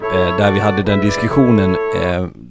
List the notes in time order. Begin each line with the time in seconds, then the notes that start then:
0.00 A3 E4 A4 C#5
0.41 F#3 F#4 D5
0.83 G#3 E4 B4 E5
1.08 D5
1.28 A3 A4 C#5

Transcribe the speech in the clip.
Eh, där vi hade den diskussionen eh,